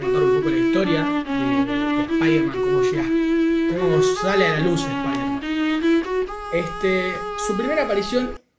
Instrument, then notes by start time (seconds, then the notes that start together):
viola
0.02 F#4
0.41 E4
0.83 D4
1.25 C#4
1.66 D4
2.08 E4
2.53 F#4
2.93 E4
3.77 F#4
4.15 G#4
4.57 C#4
5.42 D#4
5.81 E4
6.04 F#4
6.27 G#4